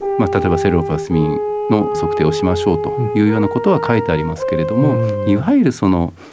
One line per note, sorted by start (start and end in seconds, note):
0.00 1.09 G4
1.09 3.26 G#4
3.26 4.35 A#4
4.38 5.46 C5